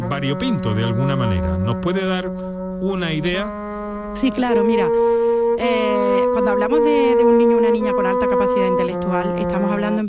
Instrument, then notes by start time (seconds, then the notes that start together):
bassoon
0.00 F#3
3.31 G#3
4.47 A#3
5.58 B3
6.68 A#3
7.78 B3
8.87 F3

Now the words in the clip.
variopinto de alguna manera. ¿Nos puede dar una idea? Sí, claro, mira. Eh, cuando hablamos de, un niño o una niña con alta capacidad intelectual, estamos hablando en